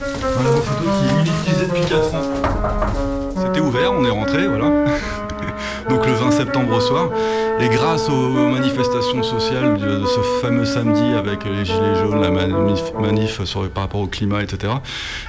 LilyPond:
\new Staff \with { instrumentName = "bassoon" } { \time 4/4 \tempo 4 = 144 cis'8 c'8 ais8 gis8 g4 gis8 fis8 | f8 dis8 cis4 gis4 cis4 | fis4 b4 cis'4 d'4 | gis2 a4 d'8 cis'8 |
b4 a2. | d'8 cis'8 b4 a4 d'8 cis'8 | b4 cis'4 d'4 gis4 | a4 d4 e4 a,4 | }